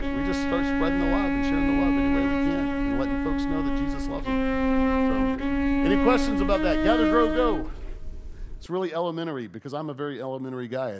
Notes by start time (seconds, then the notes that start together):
0.00 C#4
4.23 C4
5.39 C#4
6.51 D#4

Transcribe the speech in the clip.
We just start spreading the love and sharing the love any way we can and letting folks know that Jesus loves them. So, any questions about that? Gather, grow, go. It's really elementary because I'm a very elementary guy.